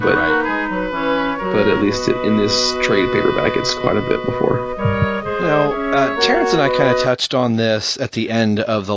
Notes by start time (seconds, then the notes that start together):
0.00 B3 D#4 F#4 B4
0.25 A#3
0.44 G#3 G#4
0.69 F#3 B4
0.91 E3 C#4 C#5
1.38 F#3 F#4 A#4
1.85 B2 B4 D#5
4.28 B3
4.76 G3 A#4 C#5
5.23 G#3 G#4 C5
5.69 C#4 C#5 E5
6.15 A#3 F#4 F#5
6.62 B3 B4 D#5